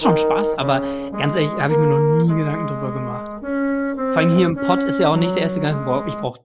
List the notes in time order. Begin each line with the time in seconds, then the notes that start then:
0.00 D#3
0.58 C#3
1.11 G#3
1.68 A#3
2.27 G#3
3.41 C#4
3.96 C4
4.54 C#4
5.12 F#3
5.69 G#3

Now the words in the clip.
schon Spaß, aber ganz ehrlich, habe ich mir noch nie Gedanken drüber gemacht. Vor allem ja. hier im Pott ist ja auch nicht der erste Gedanke, boah, ich brauche